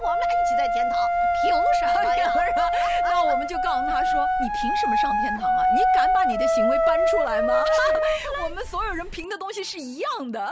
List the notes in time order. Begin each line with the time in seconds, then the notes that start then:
0.00 F5
3.50 F#5
4.44 G#5
5.39 F#5
6.32 E5
7.27 D#5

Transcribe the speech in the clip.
我们俩一起在天堂，凭什么呀？那我们就告诉他说，你凭什么上天堂啊？你敢把你的行为搬出来吗？我们所有人凭的东西是一样的。